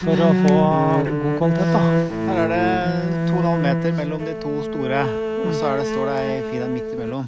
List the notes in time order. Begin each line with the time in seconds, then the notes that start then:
0.01 F#3
0.70 C#3
1.08 D3
1.42 E3
2.09 A2
2.83 E3
4.19 A3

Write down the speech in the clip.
for å få god kvalitet, da. Her er det 2,5 meter mellom de to store, og så er det, står det ei fin en midt imellom.